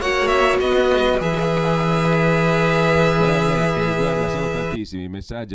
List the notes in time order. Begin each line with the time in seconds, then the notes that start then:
0.00 A#3 F#4 C#5 F#5
0.27 E5
0.60 B3 B4 D#5
1.20 E3 G#4 E5